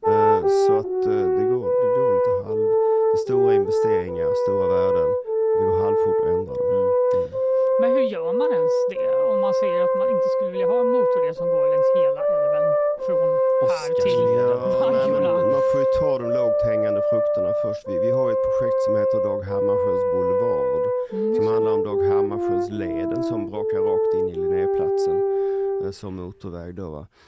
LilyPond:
\new Staff \with { instrumentName = "horn" } { \time 4/4 \tempo 4 = 74 a'8 g'8 fis'4 b'4 a'4 | g'8 a'8 b'4. a'4. | b'4 c''4 b'4 c''4~ | c''4 b'4 c''4 d''4 |
c''4 b'4 c''2 | d''2 c''2 | b'2 a'4 g'8 f'8 | e'4 a'4 g'2 | }